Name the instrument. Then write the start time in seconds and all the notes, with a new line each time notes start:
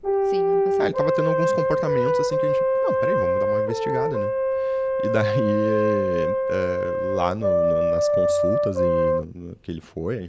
horn
0.03 G4
0.93 C5
1.85 B4
2.30 C5
3.68 A4
4.13 C5
7.41 D5
8.75 C5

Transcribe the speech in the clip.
Sim, ano passado. Ah, ele tava tendo alguns comportamentos assim que a gente. Não, peraí, vamos dar uma investigada, né? E daí, é, lá no, no, nas consultas e no, no, que ele foi, aí